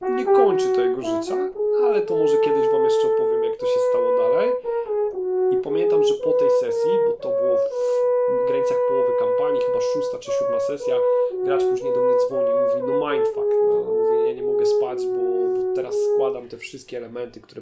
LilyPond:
\new Staff \with { instrumentName = "horn" } { \time 4/4 \tempo 4 = 117 fis'8 g'8 fis'4 e'8 fis'8 gis'4 | a'2. b'4~ | b'4 ais'8 gis'8 fis'4 gis'4 | b'4 ais'4 cis''4 b'4~ |
b'1 | cis''4 b'4 fis'4 b'4 | cis''4 b'8 a'8 gis'4 a'4 | gis'4 fis'2 gis'4 | }